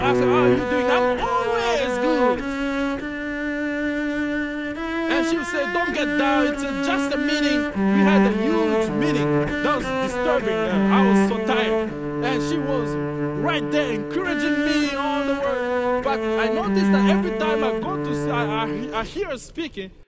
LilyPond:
\new Staff \with { instrumentName = "cello" } { \time 4/4 \tempo 4 = 101 b,4 b4 ais4 b4 | cis'4 d'2. | e'4 f'4 d'4 cis'4 | d'4 g4 a4 d4 |
d'8 c'8 b8 a8 g4 a4 | d1 | d'4 cis'4 b4 a4 | g4 a4 d2 | }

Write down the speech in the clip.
ask her, how are you doing? I'm always good. And she would say, don't get down. It's a, just a meeting. We had a huge meeting. That was disturbing. Uh, I was so tired. And she was right there encouraging me all the word. But I noticed that every time I go to, I, I, I hear her speaking,